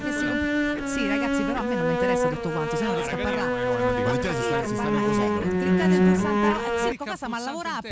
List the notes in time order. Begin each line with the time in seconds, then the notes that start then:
0.00 D4
0.79 C#4
1.58 B3
2.33 A#3
3.09 B3
4.25 A#3
4.64 G#3
5.43 F#3
6.19 G#3
6.55 A#3